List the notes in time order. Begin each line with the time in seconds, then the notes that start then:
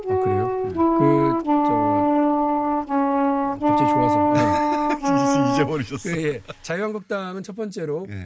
0.00 F#4
0.71 E4
1.42 D4
2.84 C#4
3.57 D4
4.98 C#4